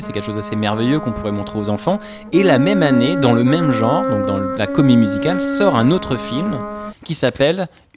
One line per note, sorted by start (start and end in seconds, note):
0.01 2.31 G#3
2.31 3.45 C#4
3.45 4.60 C4
4.62 5.77 C#4
5.77 6.92 G#3